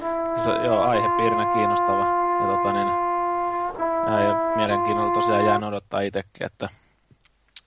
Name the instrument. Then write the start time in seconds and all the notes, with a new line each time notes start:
trombone
0.00 E4
0.92 F4
3.78 E4
4.69 F4